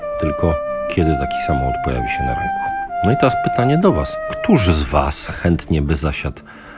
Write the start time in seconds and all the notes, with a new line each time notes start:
0.00 D5
0.97 F5
1.94 G5
2.87 F5
3.85 D#5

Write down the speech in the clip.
tylko kiedy taki samochód pojawi się na rynku. No i teraz pytanie do Was. Któż z Was chętnie by zasiadł